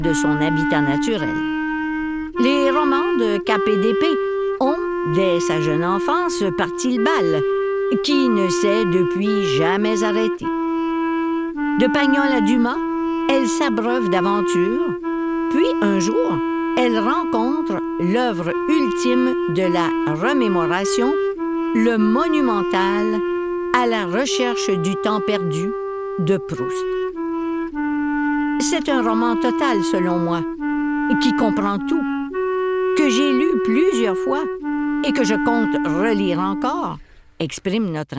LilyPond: \new Staff \with { instrumentName = "clarinet" } { \time 4/4 \tempo 4 = 52 d'4 dis'4 f'4 g'4 | f'2 g'4 f'4 | g'8 f'8 e'4 d'4 e'4 | f'4 e'2. |
f'4 e'8 f'8 g'8 e'8 f'4~ | f'4 g'2 fis'8 e'8 | d'4 e'4. d'4 cis'8 | fis'2 d'2 | }